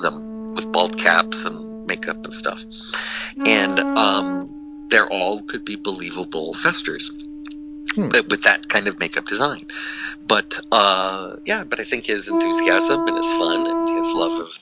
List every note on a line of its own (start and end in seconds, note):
0.00 3.33 A3
3.33 4.43 C#4
4.43 12.21 D4
12.24 14.42 E4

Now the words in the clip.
them with bald caps and makeup and stuff, and um, they're all could be believable festers. Hmm. But with that kind of makeup design, but uh, yeah, but I think his enthusiasm and his fun and his love of